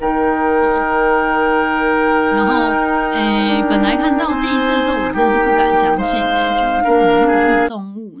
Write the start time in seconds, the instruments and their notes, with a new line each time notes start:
0.00 bassoon D#3, clarinet D#4, oboe A#4, flute G5
2.55 bassoon D#4
3.46 bassoon D4
4.25 bassoon C4, oboe C5, flute G#5
5.13 bassoon A#3, oboe G4, flute G5
5.97 bassoon G#3, oboe C5, flute F5
6.84 bassoon A#3, clarinet D4, oboe A#4
7.27 oboe G#4